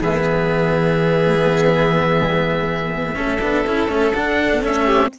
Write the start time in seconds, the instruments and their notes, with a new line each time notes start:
0.00 cello E3 B3, violin G#4, oboe E5
3.14 cello A3 C#4, violin A4
3.41 cello B3 D4
3.66 cello C#4 E4
3.87 cello A3 C#4
4.13 cello D4, oboe F#5
4.61 cello A3 C#4, oboe E5
4.85 violin G4